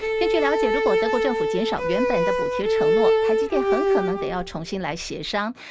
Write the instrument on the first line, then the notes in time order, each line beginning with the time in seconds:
violin
0.00 A4
1.77 B4
2.63 A4
3.49 G4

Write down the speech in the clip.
根据了解，如果德国政府减少原本的补贴承诺，台积电很可能得要重新来协商